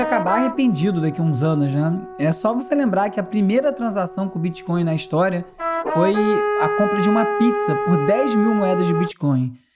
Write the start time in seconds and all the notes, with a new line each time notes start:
0.00 D#4
0.26 E4
0.54 F#4
5.59 E4
5.87 D#4
6.13 G#4